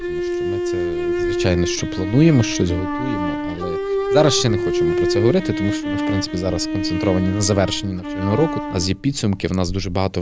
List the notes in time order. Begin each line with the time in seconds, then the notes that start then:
0.00 F4
1.77 D#4
2.67 D4
3.59 G4
4.46 F4
5.37 D#4
5.82 D4
6.26 D#4
8.02 D4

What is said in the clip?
тому що ми це, звичайно, що плануємо, щось готуємо, але зараз ще не хочемо про це говорити, тому що ми, в принципі, зараз сконцентровані на завершенні навчального року. У нас є підсумки, в нас дуже багато